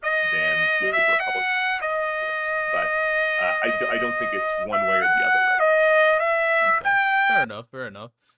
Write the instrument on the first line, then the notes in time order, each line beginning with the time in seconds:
trumpet
0.02 D#5
0.92 E5
1.19 F#5
1.81 D#5
4.71 E5
5.01 F#5
5.59 D#5
6.19 E5
6.84 G5